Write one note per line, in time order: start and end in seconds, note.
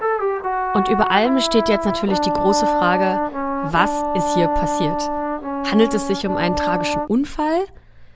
0.00 0.19 A4
0.19 0.40 G4
0.43 1.24 F#4
1.24 2.07 E4
2.09 3.31 D4
3.31 3.73 C#4
3.75 5.41 D4
5.41 6.24 C#4
6.24 7.08 D4